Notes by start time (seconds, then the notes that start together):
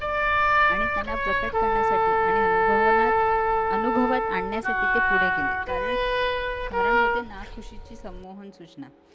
0.00 D5
1.06 C#5
1.52 A4
4.63 F#4
5.66 B4
6.72 A#4